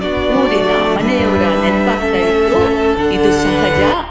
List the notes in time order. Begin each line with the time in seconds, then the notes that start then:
0.00 B3 D4 F#4 D5
0.50 A3
0.99 G3 B4 E5
1.96 A3 C#4 A4
2.97 D3 D4 F#5
3.46 B4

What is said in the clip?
ಊರಿನ ಮನೆಯವರ ನೆನಪಾಗ್ತಾ ಇತ್ತು, ಇದು ಸಹಜ,